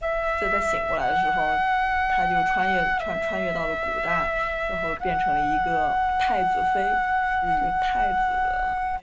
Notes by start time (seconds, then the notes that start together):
0.01 E5
1.00 F#5
2.99 E5
5.00 F#5